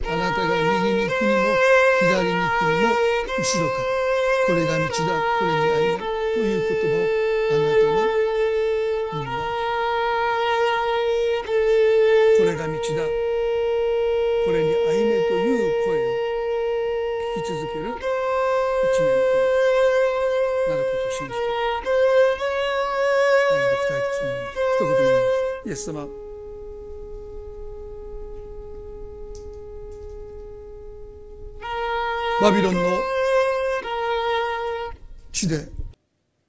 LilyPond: \new Staff \with { instrumentName = "violin" } { \time 4/4 \tempo 4 = 55 ais'4 c''4 ais'4 c''4~ | c''8 ais'4 a'2~ a'8~ | a'8 ais'2 a'4 ais'8~ | ais'1~ |
ais'8 c''2. ais'8 | c''8 cis''2 c''4 gis'8~ | gis'1~ | gis'4 ais'4 c''4 ais'4 | }